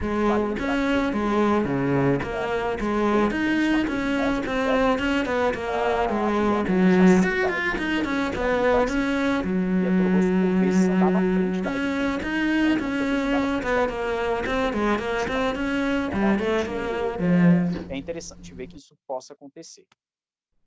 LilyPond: \new Staff \with { instrumentName = "cello" } { \time 4/4 \tempo 4 = 108 gis4 cis'4 gis4 cis4 | ais4 gis4 dis'4 cis'4 | c'4 cis'8 b8 ais4 gis4 | fis4 fis'8 f'8 dis'8 cis'8 b4 |
cis'4 fis2.~ | fis4 cis'4 dis'4 cis'4~ | cis'8 b8 ais4 c'8 gis8 ais8 c'8 | cis'4 g8 a8 ais4 f4 | }